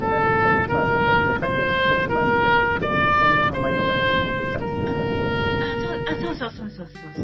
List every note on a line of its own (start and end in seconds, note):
0.00 0.68 A4
0.68 1.39 A#4
1.41 2.09 C5
2.09 2.79 A#4
2.81 3.52 D5
3.52 4.58 C5
4.59 6.35 A#4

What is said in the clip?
でなると、まあ、そこ、お酒のおつまみでもいける、そんな甘いのがいいっていう感じですかね。あ、そう、あ、そうそうそうそうそう、